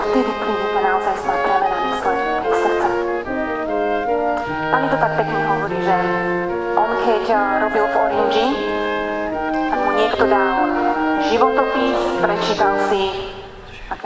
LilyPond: <<
  \new Staff \with { instrumentName = "flute" } { \time 4/4 \tempo 4 = 148 dis''2. f''8 fis''8 | gis''4 fis''4 f''8 dis''8 cis''4 | dis''4 f''2 g''4~ | g''2 c''2 |
cis''2 dis''4 f''4 | g''4 gis''2 g''4~ | g''8 f''8 dis''4 f''4 g''4 | f''8 dis''8 d''4 c''4 ais'4 | }
  \new Staff \with { instrumentName = "oboe" } { \time 4/4 c''2. cis''4 | dis''4 cis''4 c''4 ais'8 gis'8 | g'4 c''4 ais'2~ | ais'4 g'4 a'2 |
ais'2 gis'2 | ais'4 c''2 ais'8 c''8 | d''4 c''4. ais'4. | c''4. ais'4 a'8 g'4 | }
  \new Staff \with { instrumentName = "horn" } { \time 4/4 gis'1~ | gis'4 cis'8 dis'8 f'2 | dis'2 d'4 dis'4~ | dis'4 ais4 f'2~ |
f'4 fis'4 dis'4 cis'4~ | cis'4 dis'2. | d'4 g'4 f'4 dis'8 d'8 | c'4 f'4. dis'8 d'4 | }
  \new Staff \with { instrumentName = "tuba" } { \time 4/4 gis2. cis'4~ | cis'8 c'8 ais4 a4 ais4 | c'8 ais8 gis4 ais4 dis4~ | dis2 f2 |
ais2 c'4 cis'4 | ais4 gis2 dis'4 | b4 c'4 d'4 dis'4 | a4 ais4 f4 g4 | }
>>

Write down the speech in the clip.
vtedy príde tá naozaj premena mysle aj srdca. Pani to tak pekne hovorí, že on keď eh, robil v Orange, tak mu niekto dal životopis, prečítal si, aké